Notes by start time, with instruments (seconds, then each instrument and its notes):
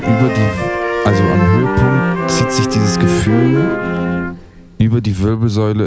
0.00 cello A3, saxophone C4, viola C5, trumpet F5
0.28 trumpet D#5
0.54 cello A#3, saxophone F4, trumpet D5
0.82 viola A#4
1.11 cello F3, trumpet C5
1.37 viola A4
1.50 saxophone D#4
1.60 cello G3, saxophone D4, viola G4, trumpet A#4
1.92 cello F3
2.15 cello E3, saxophone C4, trumpet C5
2.45 cello C3
2.70 cello F3, trumpet G#4
2.97 viola F4
3.24 cello C3, saxophone A#3, viola E4, trumpet G4
3.50 saxophone G#3, trumpet F4
3.79 cello F2, viola C4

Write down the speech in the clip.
über die, also am Höhepunkt zieht sich dieses Gefühl über die Wirbelsäule